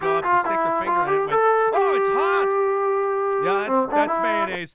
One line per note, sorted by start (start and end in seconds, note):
0.01 0.23 G4
0.23 0.44 F4
0.44 0.86 E4
0.86 1.07 F4
1.07 1.28 G4
1.30 1.73 A4
1.73 3.66 G4
3.66 3.88 C4
3.91 4.07 D4
4.07 4.50 E4